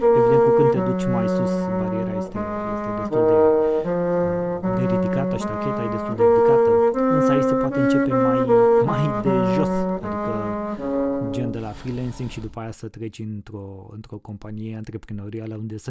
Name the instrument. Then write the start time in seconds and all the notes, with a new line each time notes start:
bassoon
0.00 A#3
0.74 F#3
2.34 G#3
3.10 D#3
3.83 F3
4.62 F#3
5.38 G#3
6.17 A#3
6.92 C4
7.69 C#4
8.09 C4
8.46 A#3
8.84 G#3
9.23 F#3
10.01 G#3
10.77 C#3